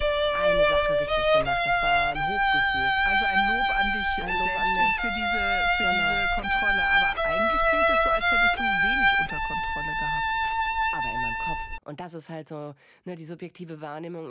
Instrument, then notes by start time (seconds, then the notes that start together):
violin
0.00 D5
1.07 D#5
1.45 F5
2.14 G5
4.27 A5
4.98 F5
6.43 G5
7.16 E5
8.20 F5
8.56 G5
9.29 A5